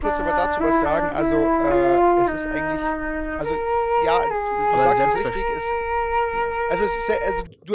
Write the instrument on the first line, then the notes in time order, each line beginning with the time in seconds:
flute
0.02 D4
0.59 E4
0.84 D4
1.17 E4
1.70 F4
2.27 D#4
3.44 A#4
4.30 G#4
5.14 A#4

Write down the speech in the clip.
kurz aber dazu was sagen. Also, äh, es ist eigentlich, also, ja, du, Aber sagst es richtig, es, Ja. also, also, du